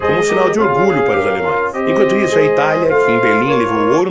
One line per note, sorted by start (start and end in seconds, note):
0.00 0.59 G#3
0.00 0.26 G#4
0.00 0.28 C5
0.00 0.59 D#5
0.28 0.57 G4
0.28 0.58 A#4
0.59 1.73 C#4
0.59 0.88 F4
0.59 1.15 G#4
0.59 1.72 F5
0.89 1.11 G#4
1.11 1.40 G4
1.11 1.72 A#4
1.45 1.74 F4
1.72 2.29 C4
1.72 2.30 G4
1.72 3.46 C5
1.72 2.88 D#5
2.29 2.87 G#3
2.29 2.88 G#4
2.88 3.46 A3
2.88 4.02 F4
2.88 3.47 F5
3.46 4.02 A#3
3.46 4.02 A#4
3.46 4.02 C#5